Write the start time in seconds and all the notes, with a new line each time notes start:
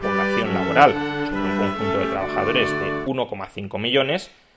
0.00 G3 G4 B4 D5
0.42 F#3 C#4 A4 E5
0.65 E3
0.87 D3 D4 F#5
1.31 G3 B4 E5
1.74 A3 C#4 A4
2.00 G4
2.19 D3 A3 F#4 D5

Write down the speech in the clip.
población laboral, sobre un conjunto de trabajadores de 1,5 millones,